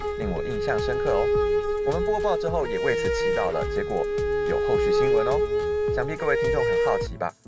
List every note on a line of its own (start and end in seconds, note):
0.00 2.64 G#4
2.64 3.52 A#4
3.53 6.18 G#4
6.18 7.06 A#4